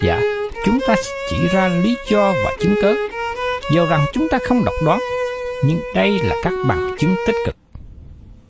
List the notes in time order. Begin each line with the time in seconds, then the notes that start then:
0.00 G#4
0.54 A#4
0.78 C5
1.03 C#5
2.05 C5
2.57 G#4
3.11 A#4
3.35 B4
3.61 C#5
4.13 B4
5.94 A#4
6.44 F#4
6.97 A#4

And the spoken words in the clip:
giả, chúng ta chỉ ra lý do và chứng cớ, dầu rằng chúng ta không độc đoán, nhưng đây là các bằng chứng tích cực.